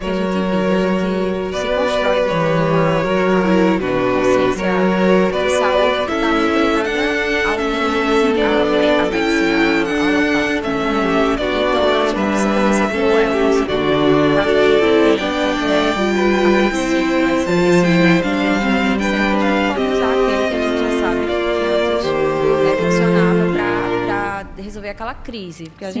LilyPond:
<<
  \new Staff \with { instrumentName = "violin" } { \time 4/4 \tempo 4 = 79 cis''2 d''4 cis''4~ | cis''4 b'4 cis''4 d''4 | e''4 fis''4 e''4 d''4 | g''4 fis''4 e''4 d''4 |
e''2 d''2 | g''2. a''8 g''8 | f''4 g''8 f''8 dis''2 | d''4 c''2 ais'4 | }
  \new Staff \with { instrumentName = "violin" } { \time 4/4 ais'2 b'2 | ais'4 fis'4 ais'4 b'4 | a'1~ | a'2~ a'8 g'8 fis'4 |
b'4 a'8 g'8 fis'4 a'4 | d''4~ d''16 b'8. c''2~ | c''4 b'4 g'4 f'4~ | f'4 g'4 f'2 | }
  \new Staff \with { instrumentName = "viola" } { \time 4/4 fis'2. g'4 | fis'8 e'8 d'4 fis'2 | e'4 d'4 cis'4 d'4 | e'4 d'4 cis'4 d'4~ |
d'4 cis'4 d'4 fis'8 e'8 | d'4 f'4 e'4 f'8 e'8 | d'8 c'8 d'4 c'2 | ais4. a16 g16 a4 d'4 | }
  \new Staff \with { instrumentName = "cello" } { \time 4/4 fis2 b4 e4 | fis4 b,4 fis4 b4 | cis'4 d'4 a4 b4 | cis'4 d'4 a4 b8 a8 |
g4 a4 d4 d'8 c'8 | b8 a8 g4 c'4 f4 | g2 c'4 a4 | ais4 dis4 f4 ais,4 | }
>>